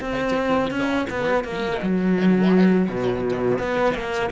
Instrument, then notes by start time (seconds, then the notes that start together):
cello
0.00 C4
0.70 C#4
1.09 B3
1.44 A#3
1.82 F#3
2.88 B2
3.58 B3
3.94 A#3